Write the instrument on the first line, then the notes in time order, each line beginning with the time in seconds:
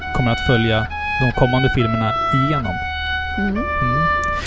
oboe
0.00 F#5
0.89 G#5
1.33 F#5
1.78 E5
2.63 F#5
3.54 D5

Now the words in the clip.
kommer att följa de kommande filmerna igenom. Mm. Mm.